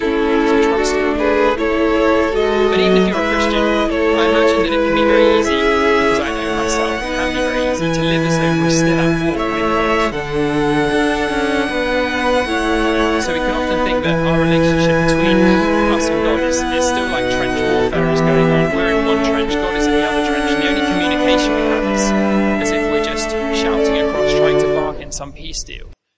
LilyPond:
<<
  \new Staff \with { instrumentName = "violin" } { \time 4/4 \tempo 4 = 77 a'4. b'8 cis''4 dis''4 | e''8 dis''8 cis''4 b'4 e''4 | fis''2 gis''2 | e''4 fis''2.~ |
fis''2 gis''2~ | gis''4 fis''2 e''4~ | e''4 fis''2. | e''2~ e''8 d''4. | }
  \new Staff \with { instrumentName = "violin" } { \time 4/4 e'4 fis'8 gis'8 a'2 | b'4 a'4 b'8 a'8 gis'4 | cis''4 b'2. | cis''4 a'2 b'4 |
cis''4 b'2.~ | b'2~ b'8 a'8 g'4 | a'2. b'4~ | b'4 a'2. | }
  \new Staff \with { instrumentName = "viola" } { \time 4/4 cis'4 d'4 e'4 fis'4 | e'1~ | e'4 dis'4 e'2~ | e'4 d'2. |
e'4 dis'4 e'2~ | e'2 dis'4 b4 | cis'4 d'2.~ | d'2 cis'4 fis'4 | }
  \new Staff \with { instrumentName = "cello" } { \time 4/4 a2. gis8 fis8 | gis4 a4 gis4 cis'4 | a4 b4 e2 | a4 d4 d'8 cis'8 b4 |
a4 b4 e4. fis8 | gis8 a8 b4 b,4 e4 | a4 d'4 cis'4 b8 a8 | g4 a2 d4 | }
>>